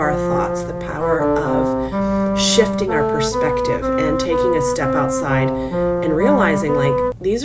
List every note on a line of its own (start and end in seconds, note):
0.00 0.94 F3
0.99 1.18 E3
1.18 1.42 D3
1.42 1.90 C3
1.90 2.85 G3
2.86 3.31 A3
3.31 3.79 B3
3.81 4.28 C4
4.29 4.76 B3
4.79 5.25 C4
5.25 5.70 C3
5.70 6.18 F3
6.18 6.65 G3
6.65 7.12 B3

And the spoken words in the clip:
our thoughts, the power of shifting our perspective and taking a step outside and realizing like these